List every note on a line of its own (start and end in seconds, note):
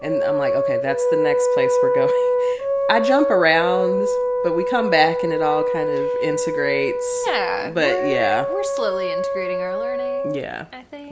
0.00 0.85 C#5
0.85 2.58 B4
2.58 3.45 C#5
3.46 7.80 B4
7.80 10.41 C#5